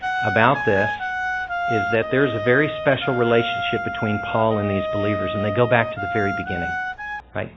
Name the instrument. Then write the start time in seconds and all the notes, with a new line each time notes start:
clarinet
0.01 F#5
0.52 G#5
0.98 F#5
1.48 F5
1.98 D#5
2.99 F5
4.47 D#5
5.95 F5
6.44 F#5
6.97 G#5